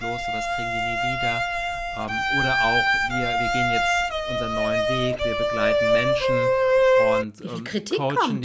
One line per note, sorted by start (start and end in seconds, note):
0.00 2.07 F5
2.07 3.10 G5
3.10 4.10 F5
4.10 5.13 D#5
5.19 6.20 D5
6.20 7.23 C5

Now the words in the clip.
los, sowas kriegen die nie wieder. Ähm, oder auch, wir, wir gehen jetzt unseren neuen Weg, wir begleiten Menschen und ähm, coachen kommt.